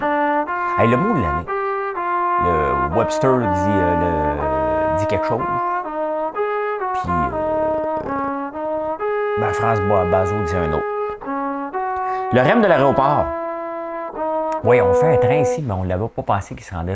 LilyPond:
\new Staff \with { instrumentName = "trombone" } { \time 4/4 \tempo 4 = 123 d'4 f'2 g'4 | f'2 dis'4 d'4~ | d'4 dis'2 f'4 | dis'4 gis'4 fis'8 f'8 dis'4~ |
dis'8 cis'4 dis'4 gis'4.~ | gis'2. cis'4 | fis'2 e'2~ | e'4 dis'4 b2 | }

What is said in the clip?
Hey, le mot de l'année le Webster dit, euh, le, dit quelque chose. Puis euh, euh ben France Bazo dit un autre. Le REM de l'aéroport. Oui, on fait un train ici, mais on ne l'avait pas pensé qu'il se rendait